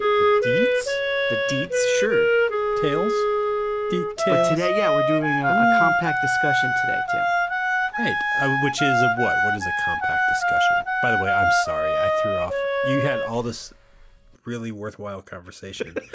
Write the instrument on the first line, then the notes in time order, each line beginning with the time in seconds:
clarinet
0.00 G#4
0.41 B4
0.85 C#5
1.70 B4
2.08 A#4
2.49 G#4
4.16 E5
4.59 D#5
5.21 G#5
5.42 F5
6.03 F#5
7.07 F5
7.48 F#5
7.92 G#5
8.77 F5
9.16 F#5
9.59 G#5
10.00 F#5
10.40 F5
10.85 F#5
11.25 F5
11.64 D#5
12.49 C#5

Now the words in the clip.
the deets? the deets sure Tails? Details? but today yeah we're doing a, a compact discussion today tim Right, uh, which is a what? What is a compact discussion? By the way, I'm sorry, I threw off. You had all this really worthwhile conversation,